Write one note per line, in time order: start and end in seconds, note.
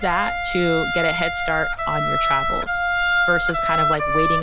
0.00 1.76 F5
1.77 2.66 E5
2.66 3.53 F5
3.53 3.97 E5
3.98 4.42 D5